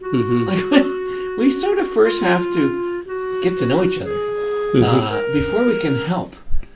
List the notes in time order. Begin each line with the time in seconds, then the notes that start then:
0.00 F#4
2.01 F4
3.05 F#4
4.02 G#4
5.09 A#4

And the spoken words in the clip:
Mhm. Like we sort of first have to get to know each other uh, before we can help.